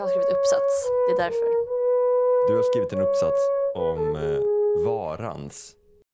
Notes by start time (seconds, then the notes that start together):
0.00 C#5
0.82 B4
1.25 A#4
1.66 B4
2.90 C#5
3.75 B4
3.96 A4
4.18 G#4